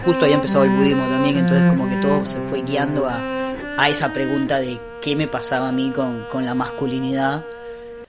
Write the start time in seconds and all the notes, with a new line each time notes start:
0.02 C4
0.46 G3
0.90 C4
1.33 F3
1.79 G3
2.24 C3
3.10 C4
3.60 D4
4.02 D#4
4.51 A#3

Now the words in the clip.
Justo había empezado el budismo también, entonces como que todo se fue guiando a, a esa pregunta de qué me pasaba a mí con, con la masculinidad.